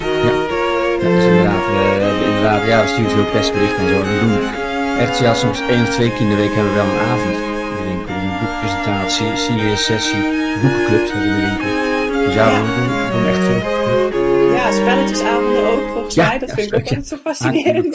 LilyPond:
<<
  \new Staff \with { instrumentName = "violin" } { \time 4/4 \tempo 4 = 119 dis''4 cis''4 c''4 cis''4 | dis''4 f''4 dis''4 gis''4 | fis''8 f''16 fis''16 f''2 g''4 | gis''1 |
f''2. g''4~ | g''8 gis''4. fis''4 gis''4 | f''4 fis''8 f''8 dis''2 | cis''2 c''2 | }
  \new Staff \with { instrumentName = "violin" } { \time 4/4 ais'2 a'4 ais'4 | gis'1~ | gis'2. ais'4 | c''1 |
ais'1~ | ais'2. gis'4~ | gis'4 cis''2 c''4 | gis'4 ais'4 gis'2 | }
  \new Staff \with { instrumentName = "viola" } { \time 4/4 fis'4 f'2. | dis'4 cis'4 c'8 cis'8 dis'8 cis'8 | dis'8 c'8 cis'2. | dis'1 |
d'2. dis'4~ | dis'4 f'4 dis'2 | cis'2 ais'4 gis'8 fis'8 | f'4 dis'2. | }
  \new Staff \with { instrumentName = "cello" } { \time 4/4 dis4 ais4 f4 ais4 | c'4 cis'4 gis8 ais8 c'8 ais8 | c'8 gis8 cis'4 b4 ais4 | gis1 |
ais2. dis'4~ | dis'4 d'4 dis'4 c'4 | cis'8 c'8 ais8 gis8 fis4 gis4 | cis4 g4 gis2 | }
>>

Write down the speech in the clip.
Ja, ja dus inderdaad, we hebben inderdaad, ja, we sturen veel persberichten en zo. En we doen echt, ja, soms één of twee keer in de week hebben we wel een avond in de winkel. Dus een boekpresentatie, signeersessie, boekenclubs hebben we in de winkel. Dus ja, ja. we doen, doen, echt veel. Ja. ja, spelletjesavonden ook, volgens ja, mij. Dat vind ik ook altijd zo fascinerend.